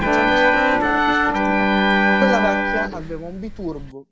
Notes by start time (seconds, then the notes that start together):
0.00 A3 D4 B4 G5
0.27 B3
0.53 C4
0.80 D4 A4 F#5
1.33 G3 B4 G5